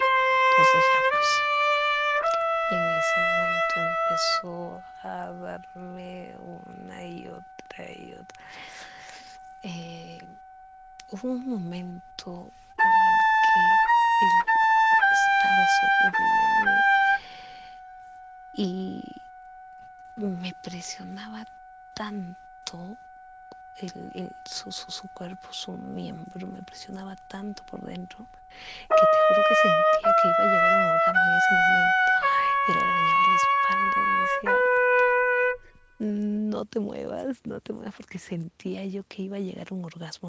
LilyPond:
\new Staff \with { instrumentName = "trumpet" } { \time 4/4 \tempo 4 = 54 c''4 d''4 e''2 | fis''1~ | fis''2.~ fis''8 a''8~ | a''8 ais''8 a''8 g''4 a''8 g''8 fis''8~ |
fis''1~ | fis''1~ | fis''2 dis''4 e''4 | fis''4 cis''2 b'4 | }